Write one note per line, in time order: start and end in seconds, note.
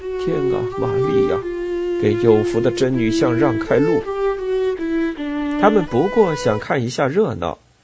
0.00 0.70 F#4
0.70 1.41 G4
1.41 2.90 F4
2.94 3.66 E4
3.66 4.03 A4
4.04 4.38 G4
4.38 4.75 F#4
4.78 5.15 E4
5.16 5.87 D4
5.87 6.61 B4